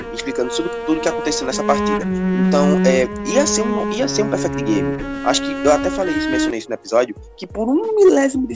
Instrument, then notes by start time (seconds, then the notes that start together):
cello
0.00 A#3
1.50 G#3
2.01 F#3
2.99 G#3
3.99 C#3
5.01 C#4
6.03 D#4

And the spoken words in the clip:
explicando sobre tudo que aconteceu nessa partida. Então, é, ia, ser um, ia ser um perfect game. Acho que eu até falei isso, mencionei isso no episódio, que por um milésimo de